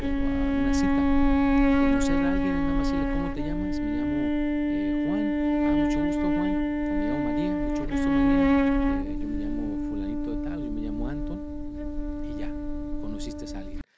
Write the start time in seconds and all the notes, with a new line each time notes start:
0.00 C#4
3.34 D4
7.89 C#4
9.02 D4